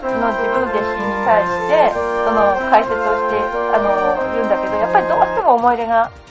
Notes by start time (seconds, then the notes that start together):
0.00 C4 E4 C5 G5
0.36 A#3
0.64 A3 F4 A5
0.96 G3 A#4
1.29 F3 C5
1.58 A4
1.90 A#3 D5 G5
2.54 C4 E4 C5
2.86 A3 F4 F5
3.19 G5
3.50 A#3 D5
3.86 D#4
4.02 D4
4.15 C4 D#4 C5
4.80 F3 G#5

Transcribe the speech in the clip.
の自分の弟子に対して、その解説をしてあのいるんだけど、やっぱりどうしても思い入れが